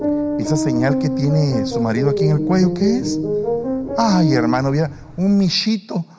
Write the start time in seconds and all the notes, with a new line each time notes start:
0.00 D4
0.45 D#4
0.85 C4
1.27 C#4
1.51 C4
1.71 A#3
1.95 G#3
2.16 G3
2.34 D#3
2.60 F3
2.79 G3
3.01 D#3
3.22 G#3
3.43 A#3
3.63 C4
3.88 C#4
4.08 D#4